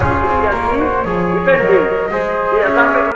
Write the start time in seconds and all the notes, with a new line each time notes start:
0.00 C#4 F4 G#4 C#5
0.25 C4
0.50 A#3 A#4
0.78 F#4 C5
1.04 F3 G#4 C#5
1.57 F#3 A#4 D#5
2.10 G#3 G#4 C5
2.60 C#4 C#5 E5